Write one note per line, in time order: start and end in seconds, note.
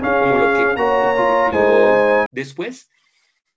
0.00 0.75 C#4
0.00 0.76 C#4
0.00 0.78 G#4
0.00 0.76 F5
0.76 1.51 A#3
0.76 1.15 F#4
0.76 1.51 C#5
0.76 1.51 A#5
1.16 1.53 F4
1.51 2.26 G#3
1.51 2.26 D#4
1.51 2.26 C5
1.51 2.26 G#5